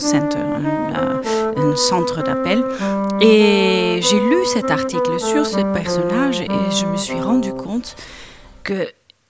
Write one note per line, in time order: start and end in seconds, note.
0.00 0.61 D4
0.62 0.93 D#4
0.94 1.23 C4
1.23 1.54 A3
1.54 2.15 B3
2.18 2.78 C4
2.78 3.37 G3
3.37 3.99 A3
4.00 4.60 B3
4.60 4.91 C4
4.91 5.20 B3
5.20 5.50 A3
5.51 5.82 G3
5.84 6.45 F3
6.46 7.05 G3
7.05 7.66 C3